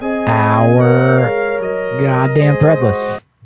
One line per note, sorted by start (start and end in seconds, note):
0.00 0.80 C4
0.00 0.76 G#4
0.00 0.78 D#5
0.00 0.81 G#5
0.76 1.21 A#3
0.76 2.36 A#4
0.76 2.18 C#5
0.76 1.19 F#5
1.19 1.59 G#3
1.19 1.59 F5
1.59 2.39 F#3
1.59 3.19 D#5
2.21 2.40 A#4
2.38 3.19 G#3
2.38 2.78 G#4
2.38 3.19 C5
2.80 3.19 F#4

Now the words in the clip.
our goddamn threadless.